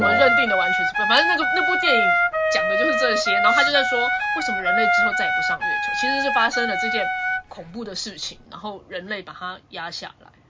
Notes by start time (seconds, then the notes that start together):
0.00 F5
0.46 F#5
0.93 G#5
1.40 F#5
1.84 F5
2.32 D#5
3.25 F5
3.73 F#5
4.19 G#5
4.39 F#5
4.64 F5
5.10 F#5
5.59 G#5
6.51 F#5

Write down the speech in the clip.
们认定的完全是不，反正那个那部电影讲的就是这些，然后他就在说为什么人类之后再也不上月球，其实是发生了这件恐怖的事情，然后人类把它压下来。